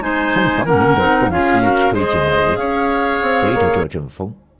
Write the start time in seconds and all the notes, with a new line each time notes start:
0.00 G#3 D#4 C5 G#5
0.65 A#3 C#4 A#4 F#5
0.98 C4 D#4
1.29 C#4 F4 G#4 F5
1.61 F#4 A#4
1.91 G#3 G#4 C5
1.97 D#5
2.56 C#4 C#5 F5
3.22 C4
3.54 A#3